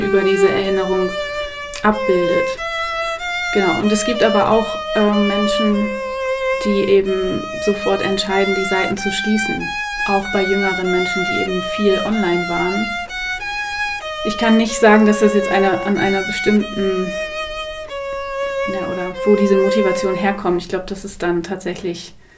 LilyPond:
\new Staff \with { instrumentName = "violin" } { \time 4/4 \tempo 4 = 94 g'4 d''2 c''4 | e''4 f''4 dis''8 d''8 dis''4 | d''4 c''2 dis''4~ | dis''4 f''4 g''4 gis''4 |
fis''4 f''4 dis''4 f''4~ | f''8 fis''8 gis''4 dis''4 cis''4~ | cis''4 fis''4 dis''2 | cis''2 c''2 | }